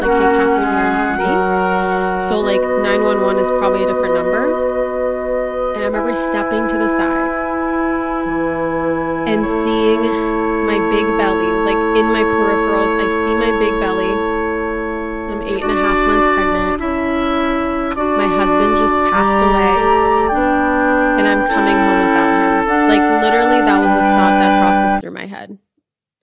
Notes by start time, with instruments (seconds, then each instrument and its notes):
0.00 bassoon A#3, clarinet C#4, oboe F#4, flute F#5
0.59 bassoon G#3, oboe G#4
1.18 bassoon F#3, clarinet F#4, oboe A#4
2.35 bassoon B3, oboe B4, flute D#5
5.92 bassoon E4, clarinet E4, flute G#5
8.25 bassoon E3
9.41 bassoon A3, oboe C#5, flute A5
15.60 bassoon D4, clarinet F#4, oboe D5
16.77 bassoon C#4, clarinet E4, oboe E5
17.95 bassoon D4, clarinet F#4, oboe D5
19.12 bassoon G3, clarinet G4, flute A#5
19.74 bassoon A3
20.27 bassoon B3, clarinet D4, flute G5
21.48 bassoon C#4, clarinet E4, oboe A4
22.65 bassoon D4, clarinet D4, flute F#5
23.80 bassoon G3, oboe B4, flute G5